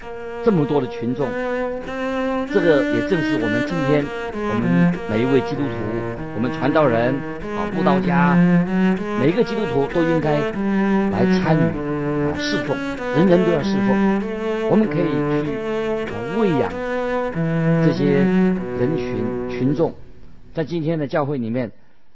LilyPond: \new Staff \with { instrumentName = "cello" } { \time 4/4 \tempo 4 = 97 ais2 b4 c'4 | d'4 dis'8 d'8 c'8 ais8 gis8 f8 | ais4 ais,4 dis2 | gis8 fis8 f4 fis8 gis8 ais4 |
b8 a8 g4 fis8 e8 d4 | d'8 cis'8 b8 a8 g4 a4 | d4 a4 ais4 b4 | e4 fis4 b,2 | }